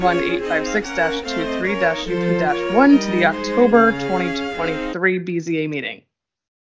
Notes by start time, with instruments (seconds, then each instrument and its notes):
0.00 cello C#4, viola F4, violin G#4 C#5
0.39 cello C4, viola D#4, violin D#5
0.64 violin F5
0.81 cello A#3, viola C#4, violin A#4 F#5
1.22 cello A3, viola C4, violin C5 F5
1.44 violin D#5
1.62 cello A#3, viola C#4, violin A#4 C#5
1.89 viola D#4
2.04 cello F3, viola F4, violin A4 C5
2.47 cello A#3, violin A#4 C#5
2.88 cello G3, viola D#4, violin D#5
3.30 cello G#3, violin G#4 C5
3.68 cello C#3, viola C#4
3.74 violin F5
4.12 cello C#4
4.55 cello C4, viola D#4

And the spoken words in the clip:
one eight five six dash two three dash UP dash one to the October twenty twenty-three BZA meeting.